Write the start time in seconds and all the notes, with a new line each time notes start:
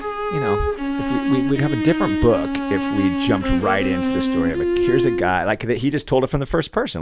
0.00 G#4
0.77 C#4
1.55 D#4
2.29 C#4
3.41 C4
3.61 A#3
3.77 C4
4.54 F4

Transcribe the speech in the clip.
you know. If we, we would have a different book if we jumped right into the story of a here's a guy like that he just told it from the first person